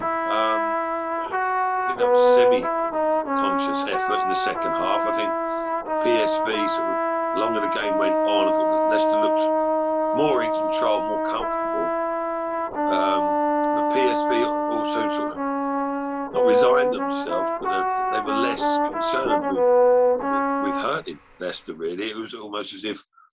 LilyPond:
\new Staff \with { instrumentName = "trombone" } { \time 4/4 \tempo 4 = 92 e'2 fis'4 b4 | e'8 dis'8 cis'4 fis'4 e'4~ | e'4 dis'4 e'2 | dis'1~ |
dis'4. e'2 d'8~ | d'2.~ d'8 cis'8~ | cis'4 b4 cis'8 e'8 fis'4 | cis'8 d'8 e'8 d'16 cis'16 b4 cis'4 | }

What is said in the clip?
Um, I think that was semi-conscious effort in the second half. I think PSV sort of longer the game went on, I thought Leicester looked more in control, more comfortable. Um, but PSV also sort of not resigned themselves, but they were less concerned with, with, with hurting Leicester. Really, it was almost as if